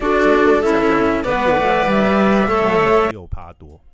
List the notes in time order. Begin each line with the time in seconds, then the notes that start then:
0.00 D4 F#4 A4 D5
0.61 C#4 E4 E5
1.23 B3 B4 D5 F#5
1.57 A3
1.85 G3 E5
2.47 A3 A4 C#5